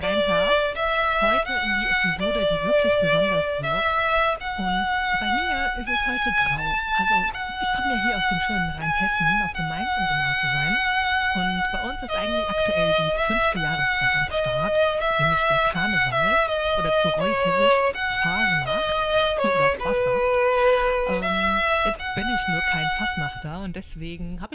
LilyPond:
\new Staff \with { instrumentName = "violin" } { \time 4/4 \tempo 4 = 82 d''4 e''4 fis''4 d''4~ | d''4 e''4 fis''2 | gis''4 a''4 fis''2 | gis''4 fis''2.~ |
fis''8 dis''4. e''8 fis''4 dis''8~ | dis''8 e''4 fis''8 e''8 dis''4 cis''8~ | cis''8 fis''4 dis''4 cis''8 b'4~ | b'4 e''4 fis''2 | }